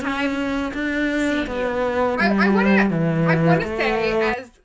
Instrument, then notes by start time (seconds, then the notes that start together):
cello
0.00 C#4
0.74 D4
1.46 B3
2.19 G3
2.90 E3
3.62 A3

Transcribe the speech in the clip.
time seeing you. I, I want to I want to say as